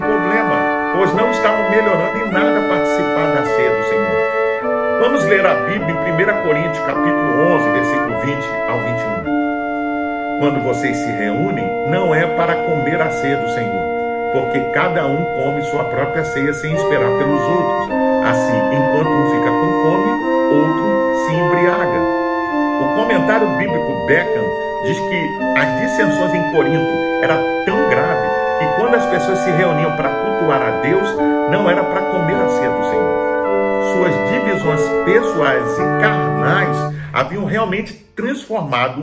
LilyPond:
<<
  \new Staff \with { instrumentName = "trumpet" } { \time 4/4 \tempo 4 = 52 d''4 e''4 fis''4 e''4 | d''4 e''4 d''4 e''4 | f''1~ | f''2~ f''8 ais''4 a''8~ |
a''8 ais''2 a''4.~ | a''8 ais''4. a''4 g''4 | a''4 g''2 fis''4~ | fis''4 e''4. d''4. | }
  \new Staff \with { instrumentName = "horn" } { \time 4/4 a'2 d''4 cis''4 | d''4 a'2.~ | a'2 ais'2~ | ais'2~ ais'8 d''4 c''8~ |
c''8 ais'4 c''2 d''8~ | d''2 dis''4 b'4 | c''4 d''4 a'2 | b'2 a'2 | }
  \new Staff \with { instrumentName = "trombone" } { \time 4/4 fis'4 e'4 a'2~ | a'8 g'8 e'4 f'4 e'4 | d'1~ | d'2~ d'8 g'8 f'8 dis'8~ |
dis'8 f'4 c'4 f'4.~ | f'8 g'2.~ g'8 | fis'2 e'4 d'4~ | d'2 cis'4 fis'4 | }
  \new Staff \with { instrumentName = "tuba" } { \time 4/4 d'4 cis'4 d'4 a4 | b4 cis'4 d'4 cis'4 | d'2 ais2~ | ais2~ ais8 g4 c'8~ |
c'8 d'4 e'4 f'8 e'8 d'8 | c'8 ais8 a8 g8 c'8 d'8 e'4 | a4 b4 cis'4 d'8 cis'8 | b8 a8 g4 a4 d4 | }
>>